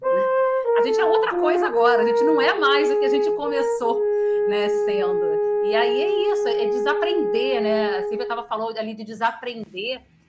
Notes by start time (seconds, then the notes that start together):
0.02 C5
0.64 A#4
0.86 A4
1.31 F4
1.69 A#4
2.54 G#4
3.43 A#4
3.81 G#4